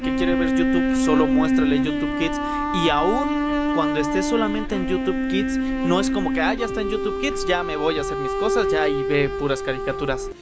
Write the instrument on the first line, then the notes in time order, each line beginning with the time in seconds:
viola
0.00 C4
1.86 D4
4.70 C4
6.58 G4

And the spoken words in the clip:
que quiere ver YouTube, solo muéstrale YouTube Kids. Y aún cuando esté solamente en YouTube Kids, no es como que, ah, ya está en YouTube Kids, ya me voy a hacer mis cosas, ya y ve puras caricaturas.